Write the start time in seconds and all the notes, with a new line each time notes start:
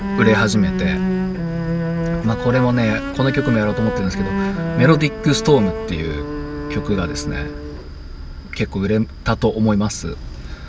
0.00 G3
0.43 F#3
1.37 E3
2.24 B3
2.69 C#4
3.15 D4
3.62 B3
4.12 G3
4.55 E3
5.00 A3
5.93 D3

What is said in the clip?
売れ始めてまあこれもねこの曲もやろうと思ってるんですけど「メロディック・ストーム」っていう曲がですね結構売れたと思います。